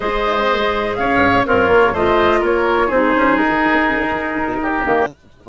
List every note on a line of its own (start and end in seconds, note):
0.00 0.97 G#3
0.00 1.43 G#4
0.00 0.96 C5
0.00 0.95 D#5
0.95 1.46 C#4
0.95 1.47 C#5
0.95 1.44 F5
1.45 1.68 C4
1.45 1.93 F4
1.45 1.93 A#4
1.45 1.95 C#5
1.68 1.92 A#3
1.93 2.41 A3
1.93 2.91 F4
1.93 2.39 C5
1.93 2.43 D#5
2.39 2.89 A#3
2.39 2.86 A#4
2.39 2.91 C#5
2.86 3.14 C4
2.86 4.84 D#4
2.86 4.56 G#4
2.86 3.37 C5
3.15 3.37 C#4
3.37 4.82 D#4
3.37 5.06 A#4
4.61 5.06 G4
4.84 5.06 D#3
4.84 5.06 A#3